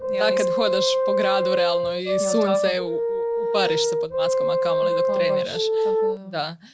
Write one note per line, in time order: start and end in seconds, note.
0.00 2.05 C5
2.05 2.74 D5
2.76 4.10 A#4
4.10 5.48 C5
5.51 6.17 A4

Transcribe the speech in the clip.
Ja da, kad hodaš po gradu realno i sunce, u, upariš se pod maskom, a kamoli dok pa treniraš. tako da,